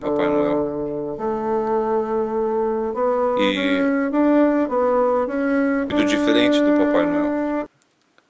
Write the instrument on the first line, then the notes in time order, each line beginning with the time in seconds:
bassoon
0.00 D3
1.17 A3
2.94 B3
3.54 C#4
4.11 D4
4.68 B3
5.27 C#4
5.90 D4